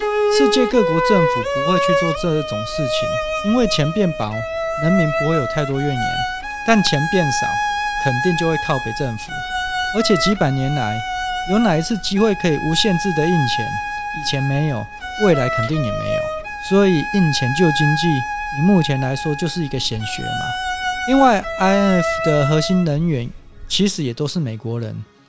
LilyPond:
\new Staff \with { instrumentName = "violin" } { \time 4/4 \tempo 4 = 84 gis'4 b'4 cis''4 dis''4~ | dis''2 e''2 | fis''4 gis''2.~ | gis''4 fis''4 e''8 fis''4.~ |
fis''4 gis''2.~ | gis''4 fis''8 e''8 dis''4 gis''4~ | gis''1 | fis''2 e''2 | }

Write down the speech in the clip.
世界各国政府不会去做这种事情，因为钱变薄，人民不会有太多怨言；但钱变少，肯定就会靠北政府。而且几百年来，有哪一次机会可以无限制的印钱？以前没有，未来肯定也没有，所以印钱救经济，以目前来说就是一个显学嘛。另外，IMF 的核心人员 其实也都是美国人，